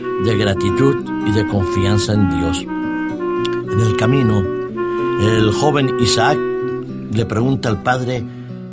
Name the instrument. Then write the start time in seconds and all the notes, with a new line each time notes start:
clarinet
0.00 F#4
0.51 F4
1.02 D#4
1.56 F4
2.09 C#4
2.64 D#4
3.15 F4
3.64 F#4
4.74 F4
5.78 F#4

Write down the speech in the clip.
de gratitud y de confianza en Dios. En el camino, el joven Isaac le pregunta al padre,